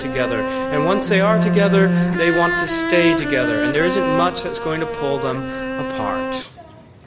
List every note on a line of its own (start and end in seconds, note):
0.00 1.06 C4
1.06 2.13 F3
2.14 2.67 F4
2.67 3.20 E4
3.21 3.75 D4
3.77 4.27 C4
4.27 5.34 A#3
5.34 6.41 C4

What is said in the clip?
together. And once they are together, they want to stay together. And there isn't much that's going to pull them apart.